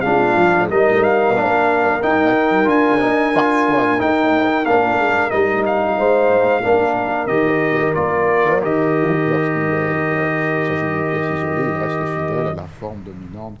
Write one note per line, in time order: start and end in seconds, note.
0.00 0.34 G#3
0.00 0.69 D4
0.00 0.70 F4
0.00 0.66 F5
0.36 0.69 F3
0.70 1.36 G3
0.70 1.35 D#4
0.70 5.97 A#4
0.70 1.03 D#5
1.03 2.02 F5
1.35 2.02 A#3
1.35 2.01 D4
2.02 2.64 D#4
2.02 2.66 D#4
2.02 2.68 G5
2.64 3.98 D4
2.64 2.97 F4
2.64 4.00 G#5
3.00 3.33 D#4
3.35 3.98 F4
3.98 4.63 D#4
3.98 4.65 D#4
3.98 4.65 G5
4.65 4.98 A#3
4.65 5.30 D4
4.65 5.30 F5
4.98 5.31 G#3
5.30 5.97 G3
5.30 6.62 D#4
5.30 5.63 D#5
5.66 7.27 F5
5.97 6.63 G#3
5.97 6.63 C5
6.62 7.28 A#3
6.62 7.28 D4
6.62 12.57 A#4
7.27 7.94 D#3
7.27 7.94 G4
7.27 7.93 D#5
7.94 8.62 A#3
7.94 8.60 F4
7.94 8.60 D5
8.61 12.57 D#3
8.61 12.56 G4
8.61 12.59 D#5